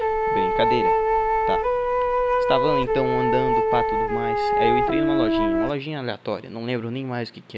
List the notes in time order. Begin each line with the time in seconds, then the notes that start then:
0.00 A4
1.63 B4
2.86 A4
4.08 G#4
4.88 E4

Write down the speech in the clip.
brincadeira. Estava então andando, pá, tudo mais. Aí eu entrei numa lojinha, uma lojinha aleatória, não lembro nem mais o que, que